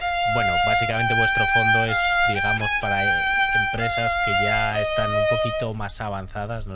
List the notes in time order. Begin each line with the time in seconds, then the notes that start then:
0.00 F5
0.93 G5
1.88 F5
2.35 G5
2.60 G#5
2.82 G5
3.78 F5
4.73 D#5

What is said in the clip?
bueno, básicamente vuestro fondo es, digamos, para eh, empresas que ya están un poquito más avanzadas. No